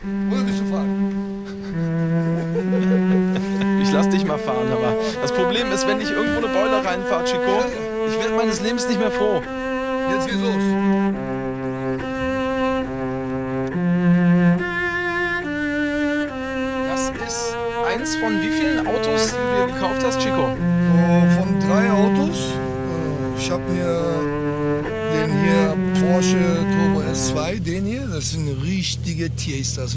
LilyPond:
\new Staff \with { instrumentName = "cello" } { \time 4/4 \tempo 4 = 70 g2 e4 fis4 | g4 a4 b8 c'8 d'8 c'8 | b4 a4 b4 c'4 | g4 c4 c'4 c4 |
f4 f'4 d'4 c'4 | ais4 dis'4 a8 b8 c'4 | f4 g4 c2 | d4 a8 g8 fis4 g8 c8 | }